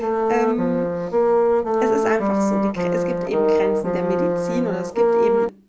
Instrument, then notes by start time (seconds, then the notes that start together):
bassoon
0.00 A3
0.57 F3
1.11 A#3
1.63 A3
2.18 G3
2.74 F3
3.30 D#3
3.82 F3
4.94 A#3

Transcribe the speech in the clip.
ähm, es ist einfach so, die, es gibt eben Grenzen der Medizin oder es gibt eben